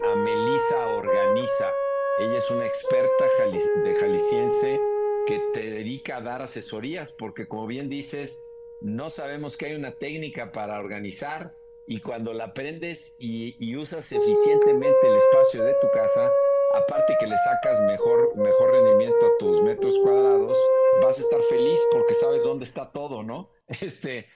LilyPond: \new Staff \with { instrumentName = "horn" } { \time 4/4 \tempo 4 = 85 ais'4. c''8 cis''2 | c''4 gis'2. | ais'1~ | ais'1~ |
ais'1 | gis'4 c''4 cis''2 | dis''8 f''8 dis''8 ais'8 c''4 ais'8 gis'8 | g'4 c''4 ais'2 | }